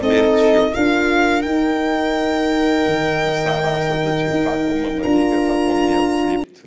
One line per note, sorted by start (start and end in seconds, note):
0.00 0.71 C4
0.00 0.72 D#4
0.00 0.72 A4
0.00 0.74 D#5
0.72 1.45 D4
0.72 1.43 F4
0.72 6.43 A#4
0.72 1.42 F5
1.42 2.86 D#4
1.42 5.02 D#4
1.42 4.99 G5
2.86 4.29 D#3
4.30 5.01 D#4
5.02 6.44 D4
5.02 6.44 F4
5.02 6.44 A#5